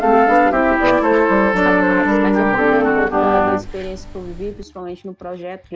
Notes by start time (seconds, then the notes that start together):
0.00 A3 C4 A4 F5
0.27 B3 D4
0.50 C4 E4 G4 E5
0.79 B3 D5
1.01 A3 A4 C5
1.29 G3
1.52 F#3 D4 D5
1.80 C5
2.04 G3 A#4
2.34 G4
2.56 D3 C4 A4
2.84 F#4
3.07 G2 B3 D4 G4